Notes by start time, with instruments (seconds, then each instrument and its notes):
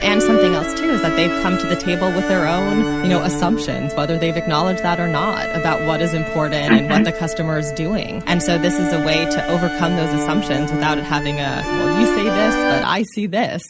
0.00 cello D4, viola F#4, violin A4 D5
0.59 cello C#4, viola E4, violin E5
1.82 cello D4, viola D4, violin F#5
2.43 cello D3
3.68 cello A3, viola C#4, violin E5
8.25 viola D4, cello D4, violin F#5
9.78 cello D3
11.16 violin A5
11.61 cello D4, viola F4, violin D5
12.23 cello B3, viola D4, violin G5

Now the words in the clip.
And something else too is that they've come to the table with their own, you know, assumptions, whether they've acknowledged that or not, about what is important and what the customer is doing. And so this is a way to overcome those assumptions without it having a, well, you say this, but I see this.